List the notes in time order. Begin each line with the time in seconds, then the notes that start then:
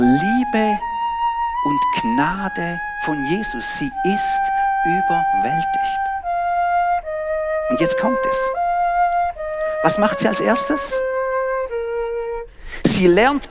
0.00 G5
0.39 G#5
0.79 A#5
1.54 B5
1.94 A#5
2.36 G#5
3.91 G5
6.23 F5
7.03 D#5
7.80 C5
8.54 F5
9.35 D#5
10.10 C#5
10.90 C5
11.69 A#4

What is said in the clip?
Liebe und Gnade von Jesus. Sie ist überwältigt. Und jetzt kommt es. Was macht sie als erstes? Sie lernt